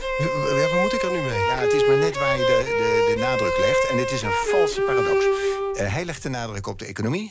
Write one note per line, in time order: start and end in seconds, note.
0.00 1.31 C5
1.31 1.57 A#4
1.59 2.12 G#4
2.13 2.37 C#5
2.37 2.63 C5
2.65 3.16 A#4
3.16 4.22 C5
4.22 4.46 A#4
4.46 4.72 G#4
4.75 5.80 G4